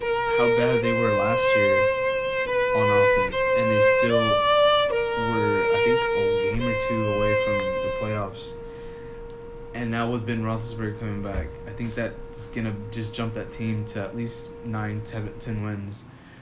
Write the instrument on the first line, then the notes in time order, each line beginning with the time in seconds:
violin
0.00 A#4
0.82 C5
2.46 B4
3.32 C5
4.09 D5
4.90 A#4
6.59 C5
8.23 A#4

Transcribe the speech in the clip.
how bad they were last year on offense. And they still were, I think, a game or two away from the playoffs. And now with Ben Roethlisberger coming back, I think that's going to just jump that team to at least nine, ten, ten wins.